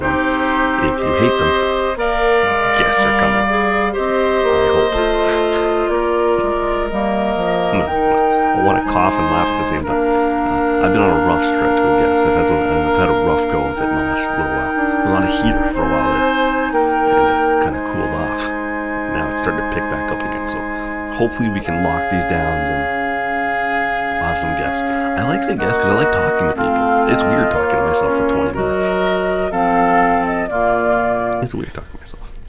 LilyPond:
<<
  \new Staff \with { instrumentName = "flute" } { \time 4/4 \tempo 4 = 61 c''4 dis''4 f''2 | dis''2 d''4 dis''4 | g''4 gis''4 f''2~ | f''2 g''2 |
gis''4 g''4 gis''2~ | gis''2 f''2~ | f''2 dis''4 f''8 dis''8 | cis''4 dis''4 f''8. dis''16 d''4 | }
  \new Staff \with { instrumentName = "oboe" } { \time 4/4 g'4 c''4 d''2 | c''2 ais'2~ | ais'4 c''4 ais'2~ | ais'1 |
c''4 ais'4 c''2~ | c''2 gis'2~ | gis'2 fis'4 f'4~ | f'4 ais'4 a'4 f'4 | }
  \new Staff \with { instrumentName = "clarinet" } { \time 4/4 dis'4 g'4 ais'4. gis'8 | g'4 f'2 ais4 | dis'2 d'2~ | d'2 dis'2~ |
dis'1~ | dis'2 cis'2~ | cis'2. c'4 | ais8 cis'8 fis'4 c'4 ais4 | }
  \new Staff \with { instrumentName = "bassoon" } { \time 4/4 c'2 ais8 gis8 g4 | c'8 ais8 a4 ais8 gis8 g8 f8 | dis4 gis4 ais2~ | ais2 dis'4 d'4 |
c'4 ais4 gis2~ | gis2 cis2~ | cis4 cis'4 ais4 a4 | ais4 fis4 f4 ais,4 | }
>>